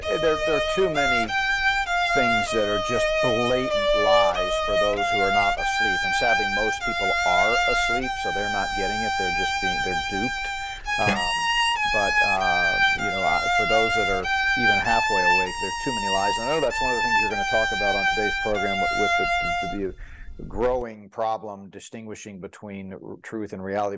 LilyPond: \new Staff \with { instrumentName = "violin" } { \time 4/4 \tempo 4 = 97 dis''4. f''8 g''4 f''4 | dis''2 d''4 dis''4 | f''4 g''2 f''4~ | f''4 g''2.~ |
g''4. gis''8 ais''4 gis''4 | g''4 f''2 g''4 | a''4 ais''2 a''4 | g''2 f''2 | }